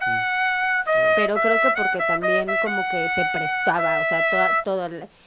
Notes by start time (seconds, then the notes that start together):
0.00 F#5
0.85 D#5
1.35 E5
1.75 F#5
1.98 E5
2.21 D#5
2.47 E5
2.66 F#5
3.77 E5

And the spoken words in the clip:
Mm. Órale. Pero creo que porque también como que se prestaba, o sea, toda, todo el,